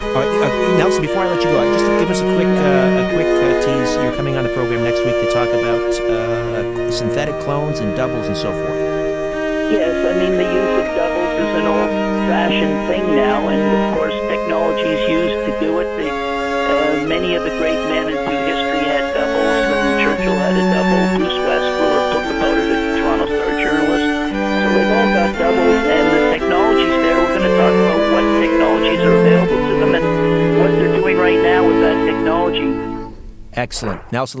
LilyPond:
<<
  \new Staff \with { instrumentName = "violin" } { \time 4/4 \tempo 4 = 58 dis''4 d''4 dis''2 | d''2~ d''8 dis''4.~ | dis''1~ | dis''2.~ dis''8 f''8~ |
f''8 dis''4 f''4 fis''4 a''8~ | a''8 g''2 fis''4 g''8~ | g''8 f''4 e''4 d''4 c''8~ | c''8 b'4 a'2~ a'8 | }
  \new Staff \with { instrumentName = "violin" } { \time 4/4 b'4 ais'2 gis'4 | ais'1~ | ais'2 gis'8 ais'4.~ | ais'8 gis'8 ais'8 c''2 cis''8~ |
cis''8 dis''4 cis''2~ cis''8~ | cis''8 d''4 a'2 b'8~ | b'8 a'4 g'8 c''4 b'4 | a'4 gis'4 e'2 | }
  \new Staff \with { instrumentName = "viola" } { \time 4/4 gis'8 fis'8 f'4 fis'4 f'8 dis'8 | f'2. g'4~ | g'4. f'8 dis'2~ | dis'4. gis'2~ gis'8~ |
gis'2~ gis'8 cis'4 fis'8~ | fis'4. e'4 d'4.~ | d'8 c'8 d'8 e'4 a'8 e'4 | a8 b16 c'16 d'4 cis'2 | }
  \new Staff \with { instrumentName = "cello" } { \time 4/4 gis4 ais8 gis8 fis4 b4 | ais2 ais,4 dis4~ | dis4 dis'8 cis'8 c'8 ais8 gis8 g8~ | g8 gis8 g8 gis2 cis'8~ |
cis'8 c'4 cis'4 a8 gis8 fis8~ | fis8 b4 cis'4 d'4 g8~ | g8 a8 b8 c'4 fis8 gis8 a8 | f8 d8 e4 a,2 | }
>>